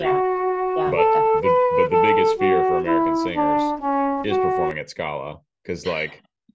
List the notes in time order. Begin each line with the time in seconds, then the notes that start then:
0.02 F#4
0.94 A4
1.41 B4
1.88 A4
2.36 F#4
2.83 E4
3.32 D4
3.79 C#4
4.26 F#4